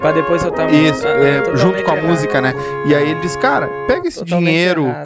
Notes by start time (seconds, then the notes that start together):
0.00 C#4 F4 G#4 C#5
0.51 C4 D#4 D#5
1.00 A#3 A#4 C#5 F5
1.26 G#3
1.49 F#3 D#5
2.00 G#3 G#4 C5
2.28 F#4
2.50 C#3 G#4 C#5
2.56 F4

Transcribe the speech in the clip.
Pra depois soltar a Isso, música. Ah, é, ah, junto com a errado. música, né? E aí Não. ele diz, cara, pega esse Totalmente dinheiro errado.